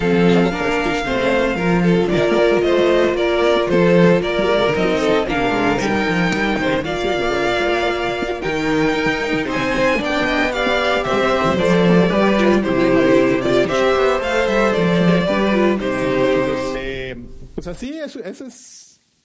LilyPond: <<
  \new Staff \with { instrumentName = "violin" } { \time 4/4 \tempo 4 = 114 f''1 | d''4 dis''4 d''4 c''4 | d''4 dis''4 f''4 g''4~ | g''4 f''2. |
g''2 gis''4 g''4 | f''4 e''4 d''2 | c''4. d''8 e''4 f''8 e''8 | d''2 c''2 | }
  \new Staff \with { instrumentName = "violin" } { \time 4/4 a'4 ais'4 c''4 ais'8 a'8 | ais'4 c''4 ais'4 a'4 | ais'4. a'8 ais'2~ | ais'8 c''8 d''2. |
ais'2 c''4 d''8 dis''8 | d''4 c''2 b'4 | g'2 c''2~ | c''4 b'4 g'2 | }
  \new Staff \with { instrumentName = "viola" } { \time 4/4 c'4 d'4 c'4 f'4~ | f'1~ | f'4 dis'4 d'4 dis'4~ | dis'4 f'2. |
dis'2. d'4 | g'2 a'4 g'8 f'8 | e'4. f'8 g'4 a'4~ | a'4 g'8 f'8 dis'2 | }
  \new Staff \with { instrumentName = "cello" } { \time 4/4 f4 ais4 a4 f4 | ais4 a4 ais4 f4 | ais4 c'4 ais8 gis8 g8 f8 | g8 dis8 ais2. |
dis4 dis'4 c'4 b4~ | b4 c'4 f4 g4 | c2 c'8 b8 a8 g8 | f4 g4 c2 | }
>>